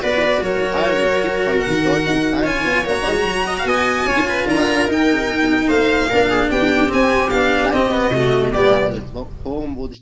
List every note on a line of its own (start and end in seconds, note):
0.00 0.41 B3
0.00 2.43 F#4
0.00 0.42 B4
0.00 0.43 D5
0.41 1.63 F#3
0.41 2.42 A#4
0.41 1.59 C#5
1.59 2.40 F#5
1.67 2.06 D#3
2.06 2.44 D#4
2.42 2.64 C#4
2.42 2.84 F4
2.42 3.44 C#5
2.42 2.85 G#5
2.64 2.84 B3
2.84 3.05 A#3
2.84 4.06 F#4
2.84 3.66 A#5
3.06 3.24 G#3
3.24 3.64 F#3
3.46 3.56 D#5
3.58 4.04 B3
3.58 3.68 F5
3.66 4.07 D#5
3.66 4.47 G#5
4.04 4.45 C#4
4.04 4.88 F4
4.04 4.27 C#5
4.29 4.48 B4
4.46 4.87 D4
4.46 5.67 A#4
4.46 4.89 A#5
4.88 5.68 D#4
4.88 6.10 D#4
4.88 5.69 G5
5.67 6.09 A3
5.67 6.08 C5
5.67 6.50 F5
6.09 6.50 A#3
6.09 6.88 D4
6.09 6.28 A#4
6.28 6.49 G#4
6.50 6.90 B3
6.50 8.10 G4
6.50 6.91 G5
6.88 7.28 C4
6.88 7.32 C4
6.88 7.29 G#5
7.29 7.72 B3
7.29 7.73 D4
7.29 7.70 F5
7.72 8.10 C4
7.72 7.91 C4
7.72 8.53 D#5
7.91 8.11 B3
8.10 8.51 C3
8.10 8.54 A3
8.10 8.51 F#4
8.52 8.94 G3
8.52 8.95 B3
8.52 8.92 G4
8.52 8.93 D5